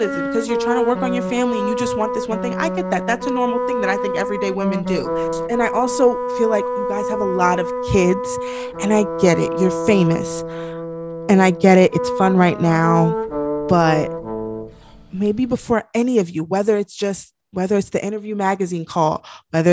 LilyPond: \new Staff \with { instrumentName = "bassoon" } { \time 4/4 \tempo 4 = 131 cis'4 ais4 fis4 b4~ | b4 fis2 b4~ | b2 g8 fis8 e4 | b1~ |
b2. e4~ | e1~ | e2 b4 gis4 | a4 d4 e4 a,4 | }